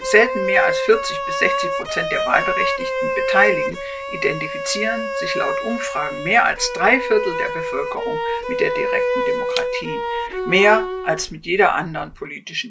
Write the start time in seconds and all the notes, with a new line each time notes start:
0.00 C5
0.90 C#5
1.85 D#5
2.32 C#5
2.77 C5
3.73 C#5
6.55 B4
7.96 A#4
8.42 B4
9.83 A#4
10.32 F#4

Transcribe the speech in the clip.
selten mehr als 40 bis 60 Prozent der Wahlberechtigten beteiligen, identifizieren sich laut Umfragen mehr als drei Viertel der Bevölkerung mit der direkten Demokratie, mehr als mit jeder anderen politischen